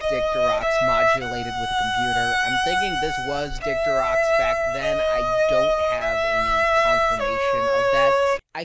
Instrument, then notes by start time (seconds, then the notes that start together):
violin
0.00 D#5
0.61 E5
1.20 F#5
3.62 E5
4.81 D#5
6.01 E5
7.19 C#5